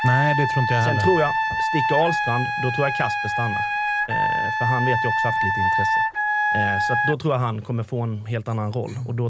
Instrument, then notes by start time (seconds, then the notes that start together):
trumpet
0.00 A5
2.04 G#5
4.08 A5
6.13 G#5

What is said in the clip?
Nej, det tror inte jag Sen heller. tror jag, sticker Ahlstrand, då tror jag Kasper stannar. Eh, för han vet ju också haft lite intresse. Eh, så att då tror jag han kommer få en helt annan roll och då